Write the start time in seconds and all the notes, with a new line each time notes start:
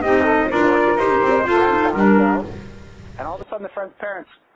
0.00 C4 D#4 G4 D#5
0.22 A4
0.49 D4 F4 A#4 D5
0.97 D#4 G4 C5
1.21 C4
1.43 F4 A4
1.67 D#4
1.93 G3 D4 A#4